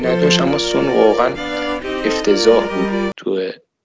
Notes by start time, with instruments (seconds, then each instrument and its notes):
0.00 cello F3, viola F4, violin A4 C5
0.46 cello A#3, violin A#4 D5
1.34 cello B3, viola D4, violin D5 F5
1.81 cello C4, viola D#4, violin G4 D#5
2.04 violin A4
2.24 cello A#3, viola F4, violin A#4 D5
2.49 cello G#3
2.68 cello G3, viola G4, violin D#5
2.89 viola F4, violin D5